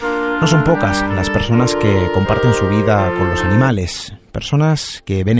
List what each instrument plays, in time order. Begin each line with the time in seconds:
0.00 bassoon A#3, clarinet D4, oboe F4, flute A#4
0.38 bassoon A3
0.73 bassoon G3, oboe G4
1.09 oboe A4
1.46 bassoon D3, clarinet F4, oboe A#4
2.22 bassoon D#3, clarinet G4, flute C5
2.94 bassoon F3, clarinet F4, oboe A4
3.32 clarinet D#4